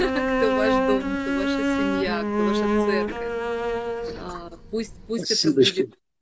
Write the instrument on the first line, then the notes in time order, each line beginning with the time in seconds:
cello
0.00 C4
1.01 C#4
2.05 G#3
3.10 A#3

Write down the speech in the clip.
кто ваш дом, кто ваша семья, кто ваша церковь. А, пусть, пусть это будет